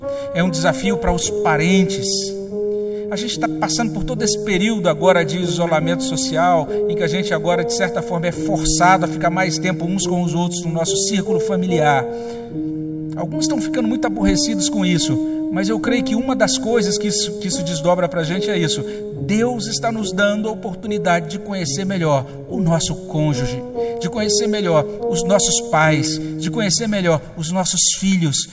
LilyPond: \new Staff \with { instrumentName = "tuba" } { \time 4/4 \tempo 4 = 72 cis'8 c'8 ais8 gis8 g4 gis4 | dis4 gis4 g8 f8 c'4 | gis4 ais4 dis2 | f4 g8 a8 ais4 dis4 |
dis'4 d'4 dis'4 c'4 | gis4 cis'4 gis4 cis4 | fis4 gis4 cis4 fis4 | b8 ais8 gis4 ais4 dis4 | }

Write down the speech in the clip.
é um desafio para os parentes a gente está passando por todo esse período agora de isolamento social, em que a gente agora, de certa forma, é forçado a ficar mais tempo uns com os outros no nosso círculo familiar. Alguns estão ficando muito aborrecidos com isso, mas eu creio que uma das coisas que isso, que isso desdobra para a gente é isso: Deus está nos dando a oportunidade de conhecer melhor o nosso cônjuge, de conhecer melhor os nossos pais, de conhecer melhor os nossos filhos,